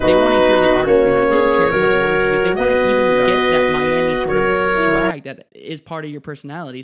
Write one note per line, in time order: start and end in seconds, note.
0.00 0.86 B3
0.00 0.85 D#4
0.00 1.29 F#4
0.00 0.86 B4
0.85 1.71 A#3
0.85 1.71 C#4
0.85 2.55 C#5
1.29 1.71 G#4
1.71 2.57 F#3
1.71 4.72 F#4
1.71 2.56 A#4
2.55 4.29 B3
2.55 4.28 B4
2.55 4.27 D#5
4.27 5.11 F#3
4.27 5.11 A#4
4.27 5.11 C#5
4.74 5.11 E4